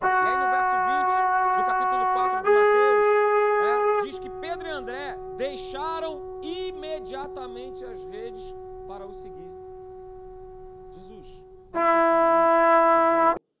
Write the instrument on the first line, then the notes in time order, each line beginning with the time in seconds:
trombone
0.02 F#4
2.44 G#4
4.05 F#4
11.74 E4